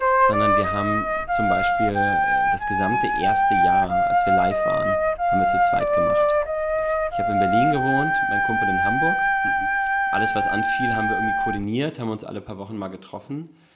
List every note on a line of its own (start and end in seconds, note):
0.00 0.31 C5
0.31 0.62 D5
0.62 1.26 D#5
1.27 1.91 F5
1.94 2.58 G5
2.59 3.21 G#5
3.21 3.86 G5
3.88 4.50 F5
4.50 5.14 D#5
5.17 5.79 F5
5.79 6.43 D5
6.45 7.09 D#5
7.11 7.73 F5
7.73 11.60 G5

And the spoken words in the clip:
sondern wir haben zum Beispiel äh, das gesamte erste Jahr, als wir live waren, haben wir zu zweit gemacht. Ich habe in Berlin gewohnt, mein Kumpel in Hamburg. Mhm. Alles, was anfiel, haben wir irgendwie koordiniert, haben uns alle paar Wochen mal getroffen